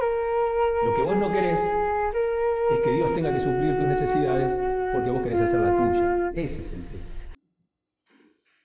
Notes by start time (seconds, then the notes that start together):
0.00 A#4
1.06 G#4
2.13 A#4
3.20 F#4
5.29 F4